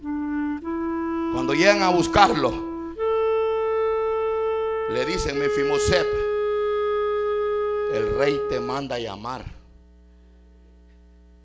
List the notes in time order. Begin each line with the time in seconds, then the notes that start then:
0.00 D4
0.61 E4
2.96 A4
5.30 G#4